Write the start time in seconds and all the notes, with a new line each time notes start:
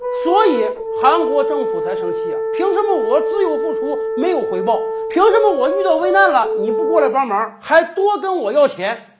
0.00 B4
0.76 A4
5.28 C#5
6.01 D5
6.41 A4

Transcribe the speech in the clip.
所以韩国政府才生气啊！凭什么我只有付出没有回报？凭什么我遇到危难了你不过来帮忙，还多跟我要钱？